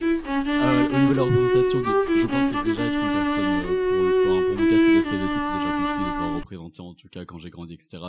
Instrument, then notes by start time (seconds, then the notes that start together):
viola
0.01 E4
0.24 C#4
0.45 D4
0.90 C#4
1.15 F#4
1.84 G4
2.07 E4
2.28 C#4
2.53 D4
2.65 E4
2.77 D4
3.64 F#4
4.58 E4
5.04 D4